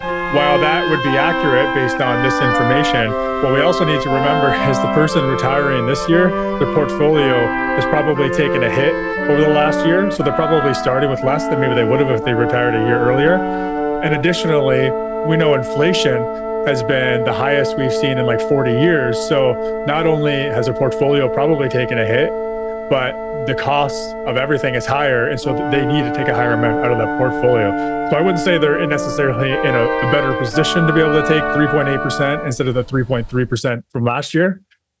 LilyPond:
<<
  \new Staff \with { instrumentName = "flute" } { \time 4/4 \tempo 4 = 59 gis''4 g''4. f''8 e''4 | f''8 e''8 d''2 c''4~ | c''4 d''4 e''2 | fis''2 e''2~ |
e''1~ | e''1~ | e''4 fis''2 f''4 | d''4 c''4 d''2 | }
  \new Staff \with { instrumentName = "oboe" } { \time 4/4 c''2 d''4 c''4~ | c''2 b'4 g'4 | a'2 e'4 a'4~ | a'1~ |
a'1~ | a'1~ | a'1~ | a'4 g'4 fis'2 | }
  \new Staff \with { instrumentName = "clarinet" } { \time 4/4 f'4 e'4 d'4 g'4 | c'4 a'4 g'8 f'8 e'4 | f'8 e'8 d'4 b4 cis'4 | d'2 cis'2~ |
cis'1~ | cis'1~ | cis'4 d'2.~ | d'4 dis'4 a2 | }
  \new Staff \with { instrumentName = "bassoon" } { \time 4/4 f4 c'4 b4 c'4 | a8 g8 f4 g4 c4 | f4 fis4 gis4 a4 | d8 e8 fis8 d8 a2~ |
a1~ | a1~ | a4 d2. | f4 dis4 d2 | }
>>